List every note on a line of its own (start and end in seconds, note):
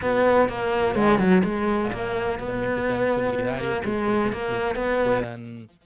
0.01 0.48 B3
0.48 0.95 A#3
0.95 1.18 G#3
1.18 1.42 F#3
1.44 1.91 G#3
1.92 2.39 A#3
2.39 3.57 B3
3.57 3.81 A#3
3.84 4.32 G#3
4.32 4.75 A#3
4.75 5.23 B3